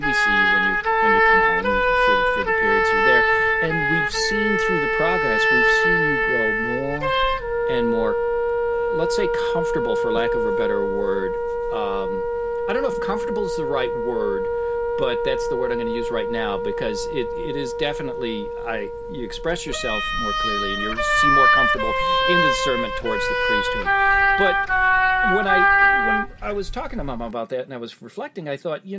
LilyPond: \new Staff \with { instrumentName = "oboe" } { \time 4/4 \tempo 4 = 73 gis'4 a'4 b'4 a'4~ | a'8 gis'8 a'2.~ | a'8 c''8 ais'2.~ | ais'1~ |
ais'1~ | ais'1 | dis''4. d''4 c''4. | b'4 g'4 fis'4 g'4 | }